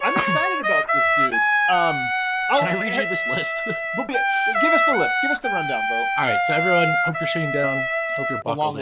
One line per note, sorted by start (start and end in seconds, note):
0.00 0.62 C#5
0.62 0.84 D#5
0.87 1.30 E5
1.31 1.73 G#5
1.73 2.57 F#5
2.57 4.08 E5
4.13 4.54 G5
4.54 4.93 E5
4.93 5.36 F#5
5.43 6.26 G5
6.26 7.12 F5
7.13 8.42 E5